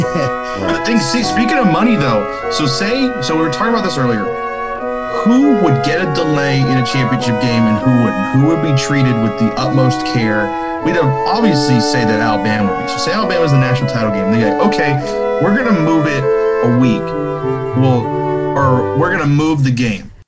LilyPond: <<
  \new Staff \with { instrumentName = "flute" } { \time 4/4 \tempo 4 = 100 dis''4 gis''4 fis''4 e''4~ | e''4 dis''2 cis''4 | dis''4 f''4 fis''2~ | fis''4 gis''4 e''2 |
fis''4 gis''4 a''4 fis''4~ | fis''2 d''4 e''4 | fis''4 e''4 d''4 c''4 | b'4 a'2 b'4 | }
  \new Staff \with { instrumentName = "viola" } { \time 4/4 b'2.~ b'16 cis''8.~ | cis''4 b'2 cis''4 | b'2 ais'4 cis''4 | b'8 cis''8 dis''4 cis''2 |
b'2 a'2~ | a'8 b'8 cis''4 b'4. a'8~ | a'4 b'2 a'4 | g'2 fis'4 g'4 | }
  \new Staff \with { instrumentName = "trombone" } { \time 4/4 fis'4 e'4 fis'4 gis'4 | fis'1~ | fis'4 gis'4 cis'4 fis'8 e'8 | dis'2 gis'2 |
fis'4 e'2 d'4~ | d'4 cis'4 fis'4 e'4 | d'4 b4 e'2~ | e'2 d'2 | }
  \new Staff \with { instrumentName = "tuba" } { \time 4/4 b4 e'4 dis'4 cis'4 | ais4 b2 ais4 | b8 ais8 gis4 fis4 ais4 | b4 c'4 cis'2 |
dis'4 e'4 cis'4 d'4~ | d'4 ais4 b4 cis'4 | d'4 gis2 a4 | e8 d8 c8 a,8 d4 g,4 | }
>>